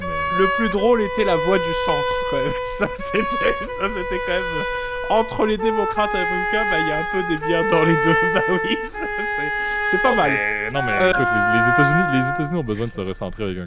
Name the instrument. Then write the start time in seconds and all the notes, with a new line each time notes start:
oboe
0.00 C#5
0.77 B4
2.99 C#5
3.67 B4
5.58 A4
5.94 G#4
7.41 A4
8.93 G#4
10.74 F#4
11.11 F4